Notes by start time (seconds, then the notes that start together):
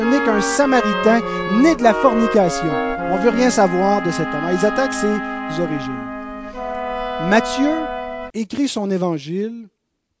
0.00 A#3 C#4 G#4 C#5
0.31 G4
0.59 G#3 G#4 C5 D#5
0.90 F#3
1.17 F3 C#5
1.77 D#3 F#4 A#4 D#5
2.06 C5
2.38 C#3 G#4 C#5 F5
2.66 D#3 C4
2.95 F3 C#4 G#4
3.28 F#3 D#5
3.54 G#3 C4
6.53 B3 B4 E5